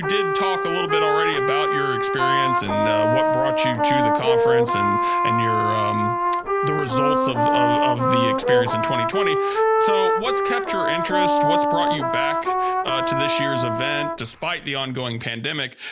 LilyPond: \new Staff \with { instrumentName = "trombone" } { \time 4/4 \tempo 4 = 135 g'2 gis'4 g'4~ | g'4 f'4 dis'2~ | dis'8 d'4 ais4 f'4.~ | f'2~ f'8 g'4 c'8~ |
c'8 d'4. c'4 b8 e'8~ | e'8 g'4 a'4. g'4 | e'4 d'2 e'4 | fis'4 e'2. | }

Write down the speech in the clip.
did talk a little bit already about your experience and uh, what brought you to the conference and and your um, the results of, of, of the experience in 2020. So, what's kept your interest? What's brought you back uh, to this year's event despite the ongoing pandemic?